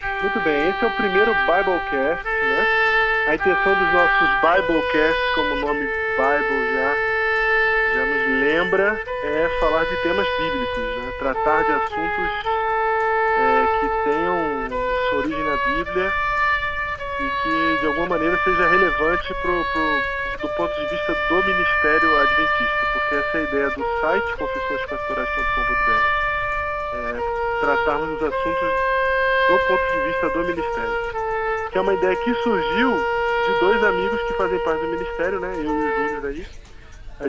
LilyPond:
\new Staff \with { instrumentName = "oboe" } { \time 4/4 \tempo 4 = 53 g'2 a'4 g'4 | b'4 a'2. | b'2 a'8 gis'8 a'4~ | a'4 b'8 cis''8 d''4 cis''4 |
d''4 cis''4 d''2~ | d''4 ais'8 c''8 d''2 | ais'4 c''2 ais'8 a'8 | ais'2.~ ais'8 a'8 | }